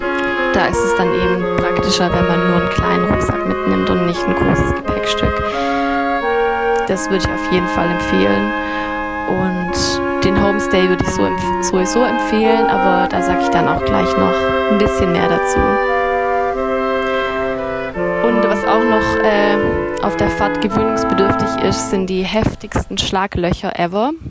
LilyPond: <<
  \new Staff \with { instrumentName = "flute" } { \time 4/4 \tempo 4 = 87 cis''2. dis''4~ | dis''2 cis''4 dis''4 | f''4 g''4 gis''2~ | gis''1 |
ais''4 gis''4 g''4 f''4 | e''2 g''4 f''4 | e''2 d''4 c''4 | b'2 a'2 | }
  \new Staff \with { instrumentName = "oboe" } { \time 4/4 gis'4 ais'8 c''8 cis''2~ | cis''4 c''4 gis'4 c''4 | cis''2 c''2~ | c''2 cis''2~ |
cis''4 c''4 ais'4 gis'8 ais'8 | c''2 d''2 | c''4. b'8 a'2~ | a'4 gis'4 e'2 | }
  \new Staff \with { instrumentName = "clarinet" } { \time 4/4 f'4. fis'8 gis'4 ais'4 | gis'8 fis'16 f'16 fis'4 f'4 gis'4~ | gis'4 ais'4 dis'2~ | dis'2 f'2 |
fis'8 f'8 dis'4 cis'8 dis'8 f'4 | g'1~ | g'2 f'4 e'4 | f'4 e'8 d'8 c'2 | }
  \new Staff \with { instrumentName = "bassoon" } { \time 4/4 cis'8 c'8 ais4 f4 fis4 | gis2 cis4 gis4 | cis'4 ais4 gis2~ | gis2 cis'2 |
fis4 gis4 ais8 c'8 cis'4 | c'2 b2 | c'4 c4 f8 g8 a4 | d4 e4 a,2 | }
>>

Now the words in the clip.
da ist es dann eben praktischer, wenn man nur einen kleinen Rucksack mitnimmt und nicht ein großes Gepäckstück. Das würde ich auf jeden Fall empfehlen. Und den Homestay würde ich so empf sowieso empfehlen, aber da sage ich dann auch gleich noch ein bisschen mehr dazu. Und was auch noch äh, auf der Fahrt gewöhnungsbedürftig ist, sind die heftigsten Schlaglöcher ever.